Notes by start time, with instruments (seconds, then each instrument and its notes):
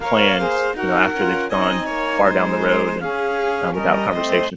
0.00 cello A#3, saxophone A#4, violin C#5, clarinet F5
0.38 saxophone G#4, violin C5
0.73 cello D#4, saxophone F#4, violin A#4, clarinet F#5
1.12 cello C#4, saxophone F4
1.49 cello C4, saxophone D#4, violin D#5, clarinet G#5
1.85 cello A#3, violin C#5
2.24 cello G#3, violin C5
2.99 saxophone C#4, cello C#4, violin G#4, clarinet F5
3.74 cello G3, violin A#4, clarinet D#5
4.12 cello A3, saxophone C4, violin C5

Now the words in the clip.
plans you know after they've gone far down the road and uh, without conversation.